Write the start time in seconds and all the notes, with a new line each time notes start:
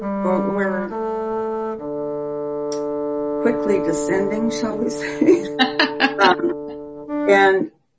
0.00 G3
0.89 A3
1.77 D3
7.07 D4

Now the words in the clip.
or, or quickly descending, shall we say? um, and